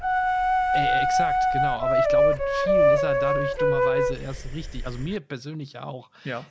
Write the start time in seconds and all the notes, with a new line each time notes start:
0.00 F#5
1.78 E5
2.05 D5
2.37 C#5
2.66 D5
2.96 C#5
3.57 B4